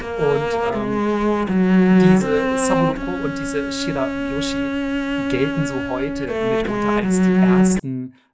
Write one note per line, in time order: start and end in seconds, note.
0.00 0.73 A#3
0.73 1.47 G#3
1.48 2.21 F#3
2.21 2.95 C4
2.96 6.28 C#4
6.28 6.65 A3
6.67 7.02 G#3
7.02 7.76 F#3